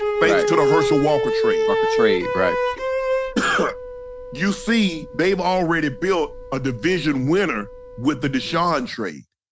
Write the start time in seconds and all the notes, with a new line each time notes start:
0.00 G#4
1.09 A4
2.21 B4
2.78 C5
3.32 B4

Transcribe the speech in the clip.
thanks Right. to the Herschel Walker trade. Walker trade, right. you see, they've already built a division winner with the Deshaun trade.